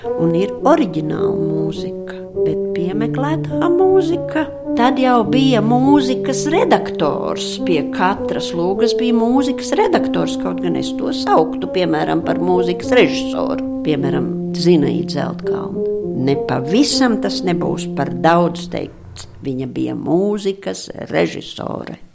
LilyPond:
\new Staff \with { instrumentName = "tuba" } { \time 4/4 \tempo 4 = 103 b4 fis4 g4 fis4 | g4 d4 d'4 cis'4 | d'4 d4 g2~ | g4 c'4 b4 a4 |
b4 c'2. | cis'4 c'8 ais8 c'2 | f2~ f8 g8 gis8 f8 | ais4 c'4 f2 | }